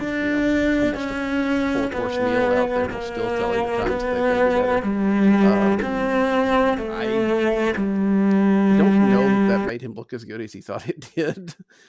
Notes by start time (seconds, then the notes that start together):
0.00 D4
0.95 C#4
1.93 B3
2.89 A#3
3.88 B3
4.82 G3
5.82 C4
6.77 A3
7.76 G3